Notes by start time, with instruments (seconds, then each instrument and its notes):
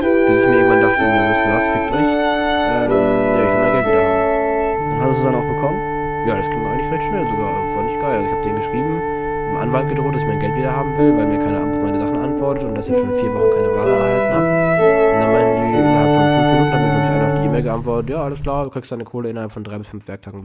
0.00 tuba E4, horn G4, flute B4, violin G5
0.95 tuba C#4, horn E4, flute A4
1.92 tuba D4, horn D4, violin F#5
2.86 tuba G3, flute B4, violin E5
3.83 tuba A3, horn C#4, flute A4
4.76 tuba D3, horn D4, violin F#5
10.97 tuba D4
12.37 tuba C#4
12.88 tuba B3, flute B4
13.36 tuba A3
13.81 tuba G3, violin E5
14.31 tuba E3
14.77 tuba A3, horn C#4, flute A4
15.71 tuba D3, horn D4, violin F#5
16.69 horn C#4